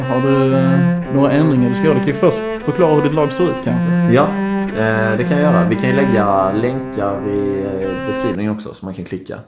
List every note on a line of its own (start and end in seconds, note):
0.01 0.50 C4
0.50 1.02 F3
1.05 1.55 C3
1.55 2.07 G3
2.10 2.60 A3
2.60 3.12 B3
3.13 3.65 C4
3.66 4.16 F3
4.16 4.68 G3
4.70 4.93 A3
4.93 5.19 G3
5.20 5.72 F3
5.73 6.25 G3
6.25 7.81 C3
7.83 8.35 C4